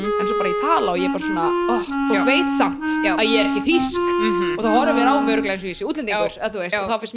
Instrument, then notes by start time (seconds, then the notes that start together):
clarinet
0.00 G#4
0.93 C#4
1.17 D#4
1.39 F4
1.87 C#4
2.77 D#4
3.19 C#4
3.67 C4
3.91 F4
4.60 D#4
4.81 C#4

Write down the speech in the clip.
En svo bara ég tala og ég er bara svona oh, fólk Já. veit samt Já. að ég er ekki þýsk. Og þá horfum við á mig örgulega eins og ég sé útlendingur og þá finnst